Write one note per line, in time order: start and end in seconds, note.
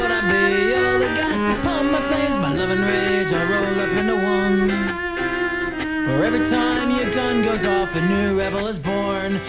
0.00 0.50 F4
0.50 1.02 F#4
1.05 1.31 D#4
1.31 1.56 G#3
1.56 2.56 C#4
2.56 3.34 F#4
3.37 3.63 F4
3.64 4.68 F#4
4.69 5.71 F4
5.71 6.76 D#4
6.77 7.02 C#4
7.02 7.54 G#4
7.56 7.82 F#4
7.83 8.35 F4